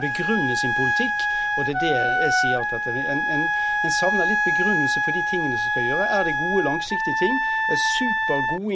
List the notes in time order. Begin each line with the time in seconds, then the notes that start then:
0.00 G#5
1.72 F#5
2.58 G#5
6.89 A5